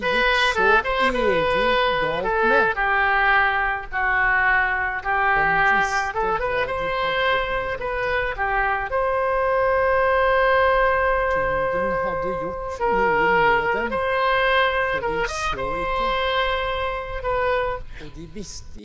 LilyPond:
\new Staff \with { instrumentName = "oboe" } { \time 4/4 \tempo 4 = 108 b'4 a'8 c''8 b'2 | a'4 g'2 fis'4~ | fis'4 g'2 a'8 b'8 | c''2 b'4 g'4 |
c''1~ | c''2. ais'4~ | ais'4 c''2 ais'8 dis''8 | c''2. b'4 | }